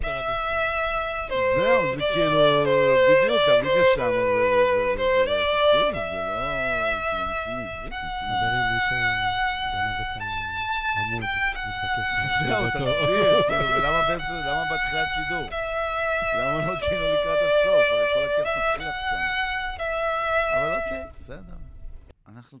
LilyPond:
\new Staff \with { instrumentName = "violin" } { \time 4/4 \tempo 4 = 91 e''2 c''4 d''4 | c''4 d''8 c''8 b'4. c''8 | d''4 e''2. | fis''2.~ fis''8 a''8~ |
a''4 g''8 fis''2 d''8~ | d''8 e''4 fis''2 e''8~ | e''4. d''2~ d''8 | e''8 fis''4. e''2 | }